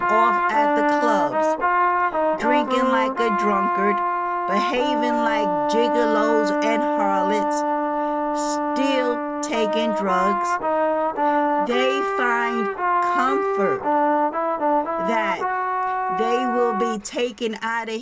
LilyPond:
\new Staff \with { instrumentName = "trombone" } { \time 4/4 \tempo 4 = 113 f'4 d'4. dis'8 f'4 | dis'8 d'8 c'4 f'2~ | f'4 d'2.~ | d'1~ |
d'2 dis'4 f'4 | dis'4 d'4 g'2 | f'4 g'4 d'4 e'8 d'8 | e'4 fis'2. | }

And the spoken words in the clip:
off at the clubs, drinking like a drunkard, behaving like gigolos and harlots, still taking drugs. They find comfort that they will be taken out of